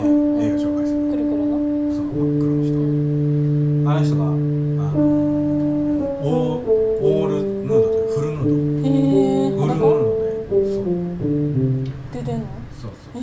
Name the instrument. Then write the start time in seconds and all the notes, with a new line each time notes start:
tuba
0.00 D4
2.12 D3
4.93 D4
5.99 C#4
6.29 B3
6.65 A3
7.00 G3
7.68 A3
8.41 D3
9.10 G3
9.77 A3
10.49 G3
10.84 F3
11.20 D3
11.53 C3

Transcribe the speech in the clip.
え映画紹介する。くるくるの？そう真っ黒の人、うあの人があのーオーオールヌードというフルヌード。んへえフルヌード裸で出てんの？そうそう。